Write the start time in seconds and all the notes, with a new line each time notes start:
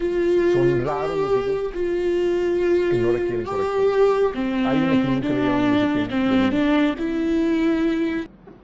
0.00 F4
0.85 G4
1.73 F4
3.45 G4
4.34 C4
5.22 D4
6.09 C4
6.51 D4
6.98 E4